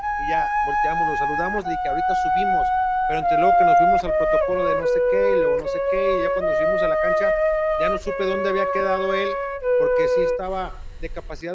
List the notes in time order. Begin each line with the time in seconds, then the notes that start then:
0.00 G#5
1.62 F#5
3.21 F5
4.04 D#5
4.40 C#5
4.81 B4
5.62 C#5
6.39 D#5
8.05 C#5
9.61 B4